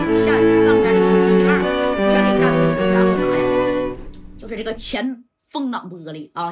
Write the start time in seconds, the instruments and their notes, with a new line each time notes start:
0.00 cello A2, violin E4
0.06 viola C#4, violin A4
0.82 cello F#3, violin F#4
1.61 cello B3, violin D5
1.96 cello G3, violin G4
2.04 viola B3
2.37 cello E3, violin C#5
2.78 cello F#3, viola A#3, violin F#4
3.16 cello B2, viola D4, violin B4